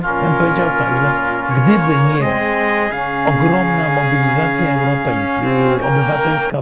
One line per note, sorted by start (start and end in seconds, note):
0.00 1.45 A#2
0.00 2.17 C#4
0.00 2.18 F4
0.00 1.48 A#4
1.45 2.17 A#3
1.45 2.20 C#5
2.17 2.89 G#3
2.17 2.91 C4
2.17 5.81 G#4
2.17 2.91 D#5
2.90 5.07 C#3
2.90 6.50 C#4
2.90 5.80 F5
5.09 5.43 C#4
5.43 5.79 C4
5.80 6.50 A#3
5.80 6.50 A#4
5.80 6.50 G5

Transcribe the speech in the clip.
Ja bym powiedział tak, że gdyby nie ogromna mobilizacja europejska, y, obywatelska